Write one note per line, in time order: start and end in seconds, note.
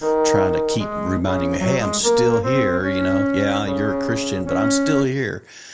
0.00 0.78 D#3
0.78 1.18 G#3
1.24 1.59 C#3
1.59 1.79 F#3
1.79 1.99 G#3
2.03 2.42 A#3
2.42 2.81 C4
2.81 3.61 C#4
3.64 4.44 C#3
4.44 5.05 C#4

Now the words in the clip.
trying to keep reminding me, hey, I'm still here. You know, yeah, you're a Christian, but I'm still here.